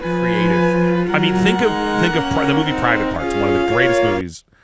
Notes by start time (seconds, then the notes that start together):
0.00 F3 F4 B4 G#5
1.07 F#3 A#4 F#5
1.59 G#3 D#4
2.10 A#3 C#4
2.63 C4 D#4
3.16 C#4 F4 G#4 F5
3.69 A#3 C#5